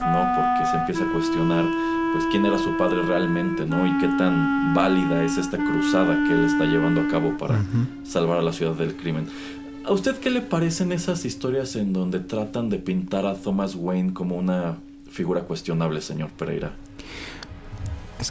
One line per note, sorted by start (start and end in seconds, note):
0.00 0.91 B3
0.92 3.67 E4
3.67 5.52 C#4
5.56 7.38 D4
7.38 18.00 C#4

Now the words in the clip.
¿no? Porque se empieza a cuestionar pues quién era su padre realmente, ¿no? Y qué tan válida es esta cruzada que él está llevando a cabo para salvar a la ciudad del crimen. ¿A usted qué le parecen esas historias en donde tratan de pintar a Thomas Wayne como una figura cuestionable, señor Pereira? Es